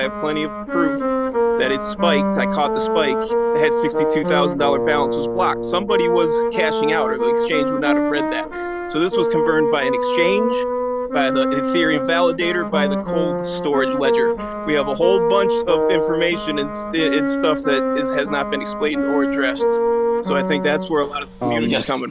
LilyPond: \new Staff \with { instrumentName = "bassoon" } { \time 4/4 \tempo 4 = 92 gis4 cis'8 c'8 ais8 gis8 g4 | a4 ais4 dis8 f8 ais,4~ | ais,4 ais4 a4 ais8 c'8 | d'8 dis'8 f'4 ais4 b4~ |
b4 c'2 gis8 g8 | f4 c'8 ais8 gis4 ais4 | dis4 gis4 cis'4 c'4 | gis4 cis'4 ais4 fis4 | }